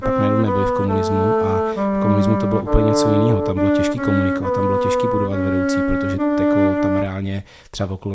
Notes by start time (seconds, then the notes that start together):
0.01 C4
0.45 B3
0.87 A3
1.74 G3
2.64 D3
3.55 D4
3.96 C#4
4.42 B3
5.30 C#4
6.17 D4